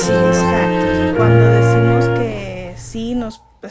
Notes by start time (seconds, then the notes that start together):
0.00 F3 C4 A4 C5
0.58 D#4
1.12 A#2 C#4 F4 A#4